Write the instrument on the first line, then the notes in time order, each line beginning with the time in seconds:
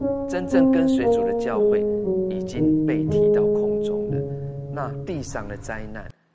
tuba
0.00 C#4
0.50 C4
1.02 A#3
1.53 G#3
2.03 F#3
2.56 D#3
3.07 G#3
4.09 C#3